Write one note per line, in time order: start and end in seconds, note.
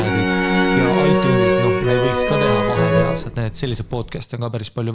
0.00 1.80 F#3
0.00 0.91 C#4
0.00 1.84 A#4
0.00 0.92 F#5
0.91 2.27 F#4
0.91 1.83 C#5
1.84 2.26 B3
1.84 3.22 B4
1.84 2.74 D#5
2.26 2.71 G#3
2.26 3.19 G#4
2.75 3.20 E3
2.75 3.20 C#5